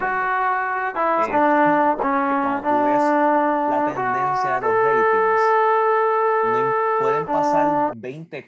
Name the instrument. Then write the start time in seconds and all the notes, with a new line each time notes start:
trombone
0.00 F#4
0.95 E4
1.31 D4
2.02 C#4
2.63 D4
3.96 F#4
4.62 A4
7.27 D4